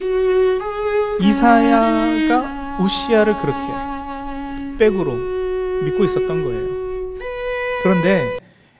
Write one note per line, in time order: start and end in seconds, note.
0.00 0.59 F#4
0.59 1.19 G#4
1.21 1.81 C#4
1.81 2.40 D#4
2.40 4.80 C#4
4.81 7.20 F#4
7.20 8.39 B4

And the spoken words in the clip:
이사야가 우시야를 그렇게 백으로 믿고 있었던 거예요. 그런데